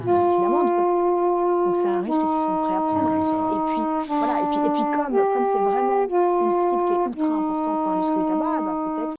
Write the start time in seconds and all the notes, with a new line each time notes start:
0.00 F4
2.03 D#4
4.05 D4
5.08 G4
6.06 F4
7.12 D#4